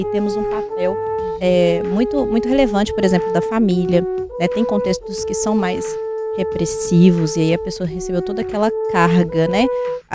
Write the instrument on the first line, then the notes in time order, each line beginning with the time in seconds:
horn
0.00 G#4
0.69 A4
1.43 G#4
2.85 A4
3.57 F#4
4.29 B4
5.01 A4
7.87 F#4
8.58 A4
9.28 B4